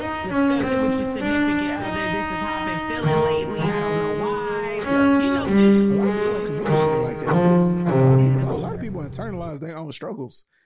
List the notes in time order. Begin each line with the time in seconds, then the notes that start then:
0.00 D#4
0.30 C#4
0.62 C4
1.20 D4
1.81 D#4
3.03 D#3
3.62 G#3
4.84 C#4
5.46 G3
6.06 G#3
6.69 D#3
7.31 F3
7.90 C3